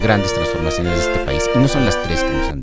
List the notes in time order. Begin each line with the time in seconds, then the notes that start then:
0.00 A#2 F4 A#4 D5
0.42 A#3
0.61 D#5
0.84 A3 C5 F5
1.26 A#3 A#4 D5
1.67 B3 D5 G5
2.07 C4 E4 C5
2.32 A#4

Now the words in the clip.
grandes transformaciones de este país y no son las tres que nos han